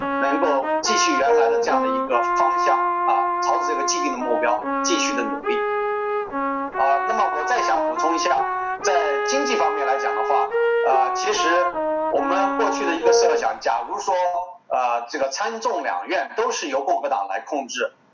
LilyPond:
\new Staff \with { instrumentName = "trombone" } { \time 4/4 \tempo 4 = 143 cis'4. dis'8 f'4 ais4 | c'4 f'2.~ | f'2 dis'4 cis'4~ | cis'4 gis'2 cis'4 |
fis'2 f'8 dis'8 f'4 | fis'4 gis'2.~ | gis'4 ais'4 fis'4 f'4 | dis'4 cis'2 ais4 | }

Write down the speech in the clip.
能够继续原来的这样的一个方向啊，朝着这个既定的目标继续的努力。啊，那么我再想补充一下，在经济方面来讲的话，呃，其实我们过去的一个设想，假如说呃这个参众两院都是由共和党来控制，